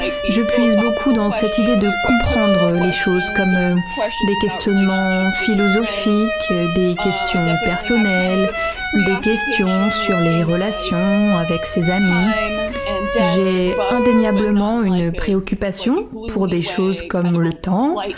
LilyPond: \new Staff \with { instrumentName = "violin" } { \time 4/4 \tempo 4 = 132 d''2. dis''4 | f''4 d''4 g''2~ | g''16 ais''2 fis''4.~ fis''16~ | fis''16 f''8 dis''2~ dis''8 f''8.~ |
f''4~ f''16 fis''4 dis''8 e''8 fis''8.~ | fis''16 gis''4 e''4.~ e''16 dis''4~ | dis''2 fis''4 e''8 dis''8 | cis''2 b'2 | }